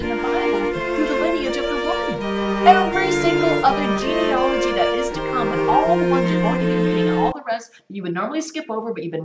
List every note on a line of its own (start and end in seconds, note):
0.00 0.72 A#3
0.00 0.74 D4
0.00 1.45 F4
0.00 0.72 A#4
0.72 1.46 A3
0.72 2.20 F4
0.72 1.43 C5
1.43 2.18 A#3
1.43 4.00 A#4
1.43 2.16 D5
2.18 2.91 G3
2.18 2.90 G4
2.18 2.92 D#5
2.90 3.66 D3
2.90 3.63 F4
2.90 3.65 F5
3.67 4.01 G3
3.67 4.03 G4
3.67 4.36 D#5
4.00 4.37 A3
4.00 5.12 F4
4.00 4.73 C5
4.36 5.11 A#3
4.36 5.09 D5
4.74 6.57 A#4
5.14 5.85 D#3
5.14 5.86 G4
5.14 7.32 C5
5.85 7.31 F3
5.85 6.22 F4
6.22 6.41 D#4
6.41 6.59 D4
6.59 7.32 D#4
6.59 7.32 A4